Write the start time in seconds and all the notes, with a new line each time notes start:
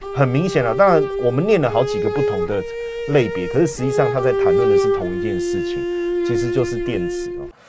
0.01 G4
1.66 G#4
2.50 A#4
3.77 G#4
4.17 G4
5.00 F4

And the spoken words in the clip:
很明显了，当然我们念了好几个不同的类别，可是实际上他在谈论的是同一件事情，其实就是电池哦。